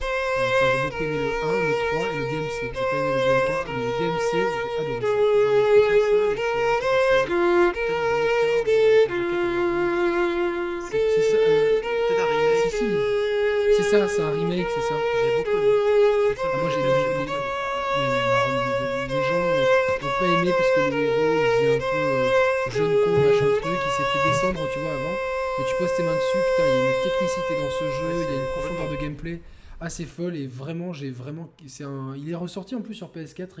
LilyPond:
\new Staff \with { instrumentName = "violin" } { \time 4/4 \tempo 4 = 66 c''4 ais'2 c''4 | ais'4. gis'4. ais'8 c''8 | f'8 ais'4 a'8 f'2 | a'4 ais'4 gis'2 |
ais'4 gis'4 c''4 cis''4~ | cis''4 c''4 cis''8 c''8 ais'4 | c''4 gis'4 cis''4 c''4~ | c''1 | }